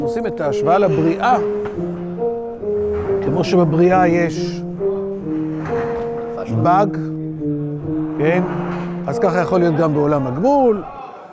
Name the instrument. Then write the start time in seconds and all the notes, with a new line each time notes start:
tuba
0.00 A#3
0.43 G#3
0.85 G3
1.29 G#3
1.75 F3
2.17 A#3
2.60 G#3
3.05 G3
3.45 F3
3.92 D#3
4.34 F3
4.78 G3
5.21 D#3
5.68 A#3
6.52 D#3
7.38 D3
7.83 D#3
8.23 F3
9.10 A#3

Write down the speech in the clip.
עושים את ההשוואה לבריאה, כמו שבבריאה יש באג, כן? אז ככה יכול להיות גם בעולם הגמול,